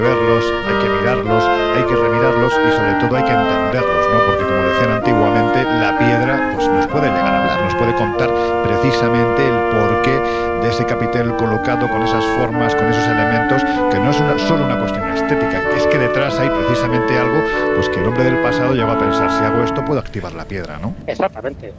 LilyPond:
<<
  \new Staff \with { instrumentName = "flute" } { \time 4/4 \tempo 4 = 96 d''4 dis''4 f''8 dis''8 d''4 | g''4 f''8 dis''8 d''4 dis''4 | f''4 g''4 gis''8 g''8 f''4 | gis''4 f''2.~ |
f''2 g''2 | fis''2. e''4~ | e''4 d''4 e''8 d''8 cis''4 | b'2 a'2 | }
  \new Staff \with { instrumentName = "oboe" } { \time 4/4 ais'2 c''4 ais'4~ | ais'4 c''4 d''4 c''4 | ais'2 gis'8 ais'8 c''4~ | c''4 d''2.~ |
d''2. cis''4 | a'2 b'2 | a'2 b'4 a'4~ | a'4 gis'4 e'2 | }
  \new Staff \with { instrumentName = "clarinet" } { \time 4/4 f'4 g'4 f'2 | dis'8 d'8 c'4 g'2 | f'4 dis'4. d'8 c'4 | f'1~ |
f'2 e'8 d'8 e'4 | d'1 | cis'4 fis'4 e'2 | fis'4 e'8 d'8 cis'2 | }
  \new Staff \with { instrumentName = "bassoon" } { \time 4/4 ais4 g4 a4 ais4 | dis4 a4 b4 c'4 | d'4 dis'8 d'8 c'8 ais8 gis8 g8 | f4 ais2.~ |
ais2. a4 | d4 d'8 cis'8 b8 a8 g4 | a4 d4 gis4 a4 | d4 e4 a,2 | }
>>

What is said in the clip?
verlos, hay que mirarlos, hay que remirarlos y sobre todo hay que entenderlos, ¿no? Porque como decían antiguamente, la piedra pues nos puede llegar a hablar, nos puede contar precisamente el porqué de ese capitel colocado con esas formas, con esos elementos, que no es una, solo una cuestión estética, que es que detrás hay precisamente algo pues que el hombre del pasado llegó a pensar, si hago esto puedo activar la piedra, ¿no? Exactamente